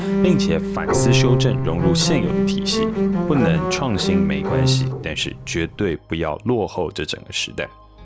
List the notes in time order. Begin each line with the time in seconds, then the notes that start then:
0.00 G3
0.92 C3
1.80 E3
2.04 F3
2.26 G3
2.71 A3
2.94 G3
3.13 F3
3.39 E3
3.54 F#3
4.01 G3
4.48 C3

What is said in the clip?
并且反思修正，融入现有的体系。不能创新没关系，但是绝对不要落后这整个时代。